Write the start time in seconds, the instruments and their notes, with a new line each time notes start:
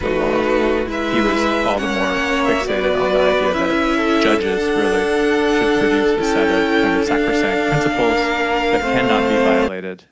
0.00 cello A3, viola D#4, violin F#4 B4
0.86 cello G#3, viola E4, violin B4 E5
1.76 cello A#3, viola C#4, violin C#5 F#5
2.44 violin E5
2.60 cello B3, viola F#4
2.67 violin B4 D5
3.52 cello C#4, viola E4, violin E5
3.96 violin A4
4.41 viola D4, cello D4, violin F#5
6.18 cello C#4, viola E4, violin G5
7.06 viola D4, cello D4, violin F5
7.91 cello A#3, violin A#4
8.81 cello A3, viola C4, violin C5